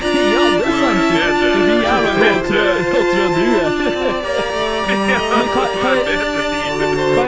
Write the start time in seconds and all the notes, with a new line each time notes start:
0.00 D4 F4 D5 A#5
0.57 C#4 E5 A5
0.64 E4
1.20 D4 F4 D5
1.82 E4 G4 G5
2.12 C5
2.42 F4 A5
3.33 E4
3.62 D4 D5
3.93 C4
4.21 A#3 G4 A#5
4.53 A3
4.85 G3
5.15 A3 D#5
5.45 A#3 D5
5.78 C4
6.03 D4 A5
6.65 D3 F#4
6.96 C5